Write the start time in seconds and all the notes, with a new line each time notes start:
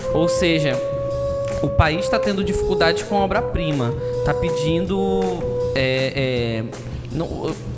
0.00 C5
0.47 C#5
1.90 C5
2.33 G#4
3.06 A#4
3.31 B4
3.52 C#5
3.76 A#4
3.96 B4
4.94 A#4
5.38 B4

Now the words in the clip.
Ou seja, o país está tendo dificuldade com obra-prima. Está pedindo. é, é, não-